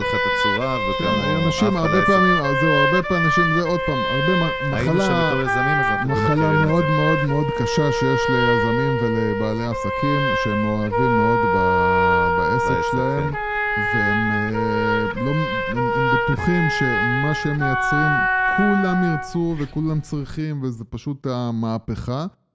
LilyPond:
\new Staff \with { instrumentName = "oboe" } { \time 4/4 \tempo 4 = 99 b'4 c''2 d''4 | c''4 d''4 c''2 | b'4 g'4 a'8 ais'8 c''4 | ais'1 |
c''2 ais'2~ | ais'2 gis'2 | ais'4 c''4 ais'4 gis'4~ | gis'4 fis'2. | }